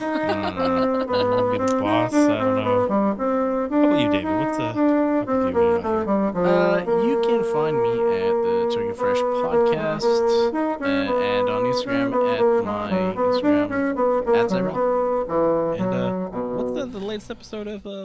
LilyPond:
\new Staff \with { instrumentName = "bassoon" } { \time 4/4 \tempo 4 = 114 dis'4 c'4 b4 c'8 dis'8 | d'8 c'8 b8 g8 c'4 d'4 | dis'4 d'4 c'8 ais8 a8 g8 | f4 ais2.~ |
ais4 b4 ais8 gis8 ais4 | dis'8 cis'8 b4. cis'8 b8 ais8 | gis8 fis8 b8 d'8 cis'8 b8 ais8 fis8 | b4 e4 fis4 b,4 | }